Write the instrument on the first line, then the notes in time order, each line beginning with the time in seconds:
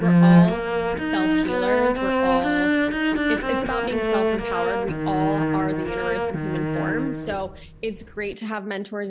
cello
0.00 F3
0.48 A#3
0.97 D#4
1.47 B3
1.95 C4
2.43 D4
2.91 D#4
3.16 D4
3.41 C4
3.66 A#3
3.91 A3
4.39 A#3
4.88 D#3
5.86 A#3
6.33 D#3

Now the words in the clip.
we're all self healers. We're all it's it's about being self-empowered. We all are the universe in human form. So it's great to have mentors.